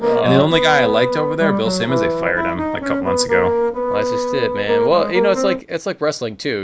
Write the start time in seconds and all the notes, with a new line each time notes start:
0.00 A#3
0.25 F#3
0.47 B3
1.38 G3
1.64 F#3
1.86 E3
2.36 E4
2.57 D#4
2.80 C#4
3.03 B3
3.27 A#3
3.73 B3
4.66 A#3
4.92 G#3
5.13 A#3
5.33 C4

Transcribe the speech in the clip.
And the only guy I liked over there, Bill Simmons, they fired him like a couple months ago. Well, that's just it, man. Well, you know, it's like it's like wrestling too.